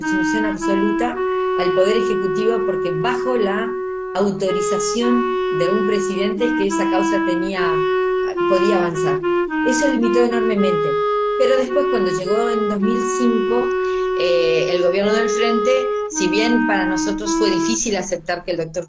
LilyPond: \new Staff \with { instrumentName = "clarinet" } { \time 4/4 \tempo 4 = 108 dis'4 e'4 fis'2~ | fis'1 | gis'4 fis'2~ fis'8 dis'8 | e'4. fis'4. f'4 |
fis'8 f'8 dis'4 f'8 fis'8 gis'4~ | gis'4 fis'4 gis'4 fis'4~ | fis'2. gis'4~ | gis'4 dis'2 e'4 | }